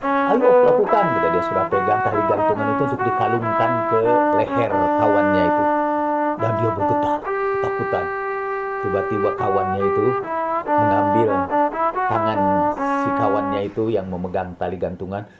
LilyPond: \new Staff \with { instrumentName = "trombone" } { \time 4/4 \tempo 4 = 141 cis'4 b4 e'2 | fis'4 e'8 dis'8 cis'4 fis'4 | e'4. d'4 cis'8 d'4~ | d'2. e'4 |
d'4 g'2.~ | g'2 fis'4 g'4 | e'4 d'4. cis'8 d'8 e'8 | fis'8 e'8 d'4 cis'2 | }